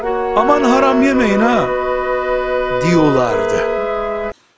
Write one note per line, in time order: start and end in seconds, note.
0.00 1.07 A#3
0.00 3.25 F#4
0.00 1.11 C#5
0.00 0.55 F#5
0.58 1.12 E5
1.10 3.24 B3
1.10 4.32 B4
1.10 3.25 D#5
3.25 3.76 A#3
3.25 4.32 G#4
3.25 4.32 E5
3.76 4.30 G#3